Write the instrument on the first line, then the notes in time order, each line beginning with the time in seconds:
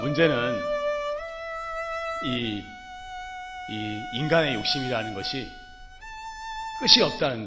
violin
0.00 D5
1.18 E5
2.41 F#5
6.00 A5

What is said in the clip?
문제는 이, 이 인간의 욕심이라는 것이 끝이 없다는